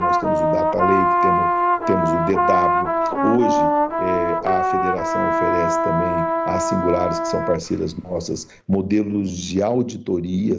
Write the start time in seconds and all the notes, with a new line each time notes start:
0.00 F4
0.23 D#4
0.78 F4
1.80 E4
2.35 F4
2.85 E4
3.14 C#4
3.38 D4
3.89 E4
4.46 F#4
4.97 E4